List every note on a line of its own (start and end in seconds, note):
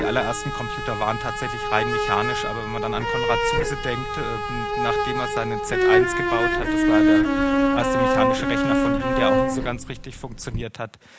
0.00 3.00 G#4
3.01 3.61 A#4
3.62 5.72 G#4
5.72 6.00 F#4
6.00 6.60 F4
6.64 7.24 D#4
7.24 7.80 C#4
7.80 8.40 C4
8.41 9.00 C#4
9.00 9.60 C4